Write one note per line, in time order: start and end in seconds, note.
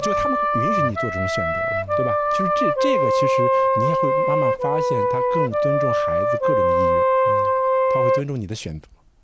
0.00 0.91 D5
0.94 1.85 E5
1.87 2.75 D5
2.75 4.57 C5
4.58 5.49 B4
5.50 6.40 D5
6.40 8.21 C5